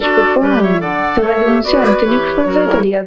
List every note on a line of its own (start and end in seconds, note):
0.00 0.40 D4
0.00 0.41 F#4
0.00 0.37 A4
0.00 0.61 D5
0.41 0.81 G3
0.41 0.78 G4
0.41 0.62 B4
0.62 0.80 C#5
0.62 0.81 E5
0.78 1.22 D3
0.78 1.39 A4
0.78 1.21 D5
0.78 1.22 F#5
1.21 1.63 A3
1.21 1.62 C#5
1.21 1.63 E5
1.44 1.62 G4
1.62 2.04 B3
1.62 2.03 F#4
1.62 2.47 B4
1.62 2.04 D5
2.04 2.45 E3
2.04 2.44 G4
2.04 2.83 C#5
2.44 2.83 F#3
2.44 2.64 F#4
2.44 2.83 A#4
2.65 2.83 E4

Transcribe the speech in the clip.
Tipo, eu falo, ah, você vai denunciar, não tem nem o que fazer, tá ligado?